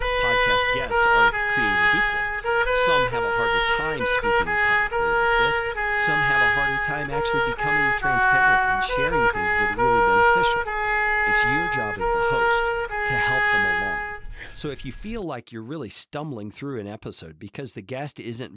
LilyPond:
\new Staff \with { instrumentName = "oboe" } { \time 4/4 \tempo 4 = 135 b'2 ais'4 gis'4~ | gis'4. ais'8 b'4 ais'4~ | ais'4 b'8 ais'8 gis'4 ais'4~ | ais'4 gis'2. |
ais'4 gis'4 fis'2 | b'8 ais'8 gis'4 ais'2 | gis'2. ais'4~ | ais'4 gis'2. | }